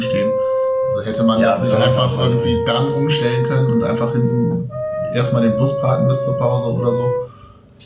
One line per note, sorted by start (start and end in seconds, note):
0.00 1.04 C5
1.06 1.57 C#5
1.57 2.08 C5
2.08 4.69 A#4
4.69 5.21 D#5
5.21 6.75 C#5
6.75 7.28 B4